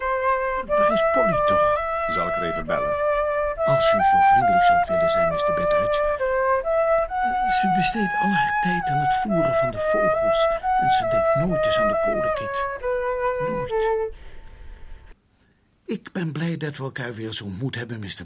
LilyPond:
\new Staff \with { instrumentName = "flute" } { \time 4/4 \tempo 4 = 136 c''4. d''8 e''4 d''4 | e''2 d''2 | e''4 g''4 f''4 e''4 | d''2 c''4 e''4 |
fis''2 gis''2 | fis''4 e''4 dis''4 e''4 | fis''4 e''4 dis''4 e''8 dis''8 | cis''4 b'2 a'4 | }